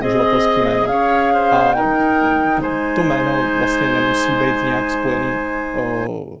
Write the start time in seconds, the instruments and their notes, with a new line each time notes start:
0.00 bassoon C4, clarinet G#4, oboe D#5, flute D#5
0.86 bassoon C#4, oboe C#5, flute F5
1.33 oboe C5
1.73 clarinet D#4, bassoon D#4, oboe A#4, flute G5
2.60 bassoon G#3, oboe C5, flute G#5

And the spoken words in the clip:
uživatelský jméno. A to jméno vlastně nemusí být nějak spojený uh,